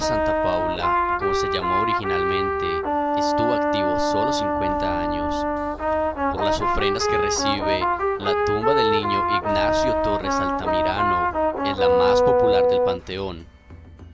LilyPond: \new Staff \with { instrumentName = "trombone" } { \time 4/4 \tempo 4 = 148 dis'2 f'4 g'4 | f'4 g'2 d'4~ | d'1~ | d'2~ d'16 dis'4 cis'8 dis'16~ |
dis'16 f'8 g'8 gis'4 cis'8 dis'8 f'8 g'16~ | g'16 gis'4 a'4 f'4 dis'8.~ | dis'4~ dis'16 cis'4 dis'8. f'4 | dis'8 cis'8 b2. | }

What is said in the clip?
Santa Paula, como se llamó originalmente, estuvo activo solo 50 años. Por las ofrendas que recibe, la tumba del niño Ignacio Torres Altamirano es la más popular del Panteón.